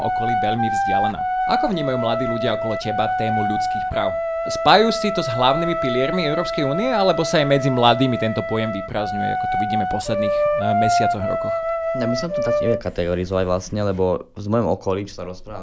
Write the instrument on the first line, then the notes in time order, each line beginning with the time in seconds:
flute
0.00 F#5
0.57 G5
1.15 F#5
1.71 E5
2.81 F#5
3.91 E5
8.92 F#5
10.05 D5
10.60 F5
11.17 E5
12.28 D5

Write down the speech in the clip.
okolí veľmi vzdialená. Ako vnímajú mladí ľudia okolo teba tému ľudských práv? Spájajú si to s hlavnými piliermi Európskej únie, alebo sa aj medzi mladými tento pojem vyprázdňuje, ako to vidíme v posledných uh, mesiacoch, rokoch? Ja by som to tak nevie kategorizovať vlastne, lebo v mojom okolí, čo sa rozprávam